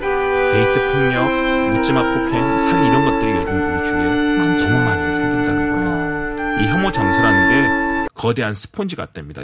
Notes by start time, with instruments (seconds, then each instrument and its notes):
0.00 double bass B3, clarinet G4, oboe B4 G5
1.13 double bass C4, clarinet E4, oboe C5
1.75 oboe A#4
2.29 double bass C#4, oboe A4 A5
3.45 double bass D4, clarinet D4, oboe F#5
6.37 oboe G5
6.91 double bass C#4, clarinet E4, oboe A5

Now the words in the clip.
데이트 폭력, 묻지마 폭행, 살인 이런 것들이 요즘 우리 주위에 많죠. 너무 많이 생긴다는 거예요. 어. 이 혐오 정서라는 게 거대한 스폰지 같답니다.